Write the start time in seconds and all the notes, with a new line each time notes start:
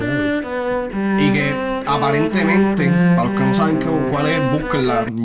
0.00 D4
0.43 B3
0.92 G3
1.38 C4
1.86 A3
2.31 G3
2.77 F3
3.23 G3
3.70 C3
4.13 C4
4.61 B3
4.84 A3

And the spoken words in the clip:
diablo. Y que aparentemente, para los que no saben qué- cuál es, búsquenla en